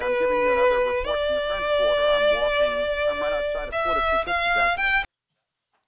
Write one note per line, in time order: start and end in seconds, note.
0.00 1.04 B4
1.04 3.70 D5
3.72 4.25 E5
4.26 4.77 F5
4.77 5.03 G5